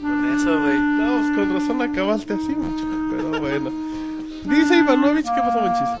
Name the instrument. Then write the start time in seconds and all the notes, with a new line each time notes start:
clarinet
0.00 D4
2.23 D#4
4.45 D4
5.23 A#3